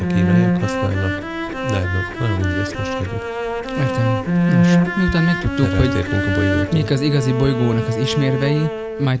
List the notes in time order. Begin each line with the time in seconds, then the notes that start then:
0.00 F3
0.60 C4
0.94 D4
1.21 E4
1.52 C4
1.82 F4
2.14 E4
2.40 D4
2.74 C4
3.05 A#3
3.63 C4
4.25 F3
4.85 F4
5.44 C#4
6.06 D4
6.67 A3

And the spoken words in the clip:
a kínaiak használnak, de ebben, nem mindegy, ezt most hagyjuk. Értem. Nos, miután megtudtuk, Erre hogy a bolygótól. mik az igazi bolygónak az ismérvei, majd